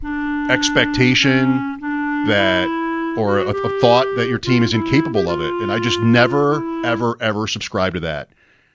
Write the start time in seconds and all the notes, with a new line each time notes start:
0.02 D4
1.19 C#4
1.79 D4
2.35 E4
3.23 F#4
3.50 G4
4.44 F4
4.70 E4
5.13 G4
5.27 F4
6.46 E4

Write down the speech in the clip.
expectation that or a, a, thought that your team is incapable of it. And I just never, ever, ever subscribe to that.